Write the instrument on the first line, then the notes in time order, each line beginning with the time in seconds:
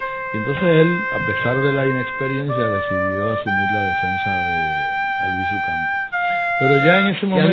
trumpet
0.00 C5
2.48 D5
3.45 G5
6.11 F5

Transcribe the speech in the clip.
Y entonces él, a pesar de la inexperiencia, decidió asumir la defensa de Alviso Campo. Pero ya en ese momento...